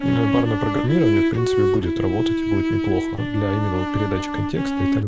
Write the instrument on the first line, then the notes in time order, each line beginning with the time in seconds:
viola
0.00 C#4
0.45 D4
0.88 E4
1.34 F#4
1.83 E4
3.17 D4
4.55 C#4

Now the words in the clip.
э, парное программирование, в принципе, будет работать и будет неплохо для именно вот передачи контекста и так